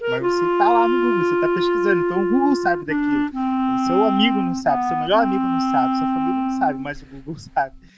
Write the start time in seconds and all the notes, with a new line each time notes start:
0.00 A#4
0.20 F4
2.85 D4
3.31 C4
4.63 B3
5.12 C4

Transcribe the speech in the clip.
mas você tá lá no Google, você tá pesquisando, então o Google sabe daquilo. O seu amigo não sabe, seu melhor amigo não sabe, sua família não sabe, mas o Google sabe